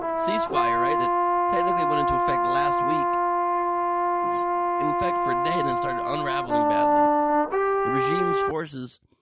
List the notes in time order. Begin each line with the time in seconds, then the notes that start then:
0.00 E4
0.53 F4
6.48 D4
7.51 G4